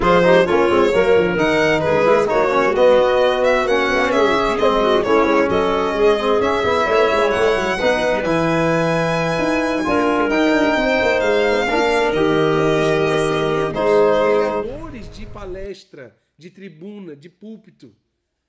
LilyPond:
<<
  \new Staff \with { instrumentName = "violin" } { \time 4/4 \tempo 4 = 131 c''4 cis''2 fis''4 | b'4 cis''4 dis''4. e''8 | fis''4 e''4 dis''4 cis''4 | dis''2 e''2 |
fis''2 gis''2~ | gis''2~ gis''8 g''4.~ | g''8 f''2 dis''4.~ | dis''2 c''2 | }
  \new Staff \with { instrumentName = "clarinet" } { \time 4/4 gis'8 g'8 f'4 ais'2 | gis'4 fis'2.~ | fis'4 gis'4. fis'8 e'4 | a'4 gis'2 cis''4~ |
cis''4 b'2.~ | b'4. ais'2 c''8~ | c''4. ais'2~ ais'8~ | ais'2 gis'2 | }
  \new Staff \with { instrumentName = "trombone" } { \time 4/4 f'8 dis'8 cis'8 c'8 ais4 dis'4~ | dis'8 e'8 dis'8 cis'8 b2 | cis'2 c'4 cis'4~ | cis'4. c'8 cis'8 e'4.~ |
e'4 dis'4 e'2~ | e'4. f'4 dis'4.~ | dis'4. d'4 g'4.~ | g'2 dis'2 | }
  \new Staff \with { instrumentName = "tuba" } { \time 4/4 f4 ais8 gis8 fis8 f8 dis4 | gis4 ais4 b2 | ais8 b8 cis'4 gis4 a8 gis8 | fis4 gis4 cis'8 b8 a8 gis8 |
a8 fis8 b4 e2~ | e8 dis'4 d'4 dis'8 d'8 c'8 | ais8 gis4 ais4 dis4.~ | dis2 gis2 | }
>>